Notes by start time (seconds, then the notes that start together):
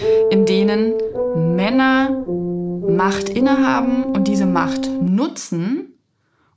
0.00 A3
1.14 B3
1.70 C4
2.26 F3
2.81 G3
3.39 C4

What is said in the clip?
in denen Männer Macht innehaben und diese Macht nutzen